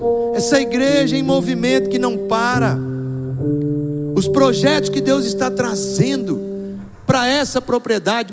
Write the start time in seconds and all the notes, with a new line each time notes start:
0.00 A#3
0.85 D#3
1.25 F3
1.67 G3
2.54 C3
3.40 D3
4.21 G3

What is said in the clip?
Essa igreja em movimento que não para. Os projetos que Deus está trazendo para essa propriedade,